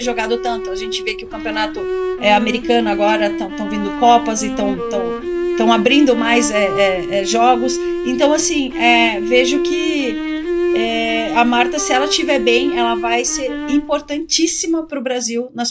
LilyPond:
\new Staff \with { instrumentName = "viola" } { \time 4/4 \tempo 4 = 138 fis'2. dis'4 | fis'4 b4 e'2 | d'2 c'4 ais4 | f'4. e'8 d'4 g'4 |
f'1 | e'4 f'2 dis'4 | f'4 dis'4. f'8 g'4 | f'2~ f'8 dis'8 d'4 | }